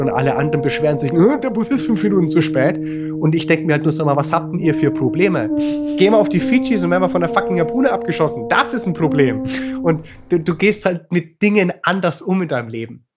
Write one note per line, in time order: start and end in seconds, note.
0.00 1.72 A#3
1.72 4.59 D#3
4.62 5.47 D#4
5.47 6.36 D4
6.38 7.25 C4
7.25 9.01 A#3
9.02 9.90 C4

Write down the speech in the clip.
und alle anderen beschweren sich, äh, der Bus ist fünf Minuten zu spät. Und ich denke mir halt nur so mal, was habt denn ihr für Probleme? Gehen wir auf die Fidschis und werden wir von der fucking Japune abgeschossen. Das ist ein Problem. Und du, du gehst halt mit Dingen anders um in deinem Leben.